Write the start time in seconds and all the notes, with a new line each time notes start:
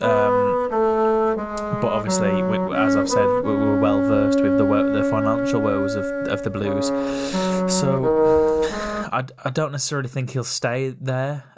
0.01 B3
0.70 A3
1.36 G#3
2.05 F#3
2.70 C#4
3.09 B3
3.42 C#4
6.63 C#3
7.32 F#3
8.01 D#3
8.70 G#3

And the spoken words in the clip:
Um, but obviously, we, as I've said, we were well versed with the the financial woes of of the Blues. So I, I don't necessarily think he'll stay there.